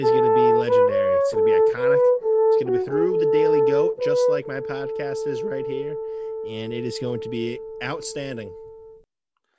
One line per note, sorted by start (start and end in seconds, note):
0.01 0.66 A4
0.66 0.88 B4
0.88 1.32 C#5
1.32 1.76 A4
1.77 2.21 B4
2.21 2.65 A4
2.65 2.87 F#4
2.88 3.08 G#4
3.08 3.96 A4
3.98 4.42 B4
4.42 9.04 A4